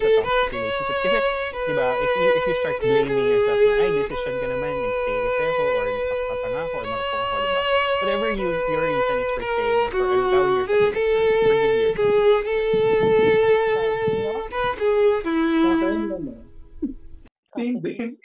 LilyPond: \new Staff \with { instrumentName = "violin" } { \time 4/4 \tempo 4 = 118 a'8 b'8 cis''2 b'4~ | b'4. a'8 gis'2 | b'1~ | b'4. cis''2~ cis''8~ |
cis''8 b'2 ais'4 fis'8~ | fis'4 gis'8 a'2 gis'8~ | gis'8 a'2.~ a'8~ | a'8 b'8 gis'4 e'2 | }